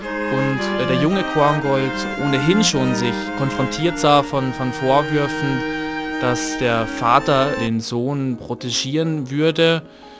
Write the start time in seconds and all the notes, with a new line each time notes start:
0.00 G#3 D#4 G#4 C5
0.54 G3 F4 D5
0.82 F3
1.07 C4 D#4 G4 D#5
1.36 A#3
1.61 G#3 C5 F5
1.92 G3
2.14 G#3 D4 F4
2.46 F3
2.70 G3 D#4 A#4 D#5
3.01 F5
3.25 G#3 C5
3.79 A#3 D4 A#4
4.34 D#3 D#4 G5
6.10 D#4
6.63 C#4
7.16 C4 A4 A5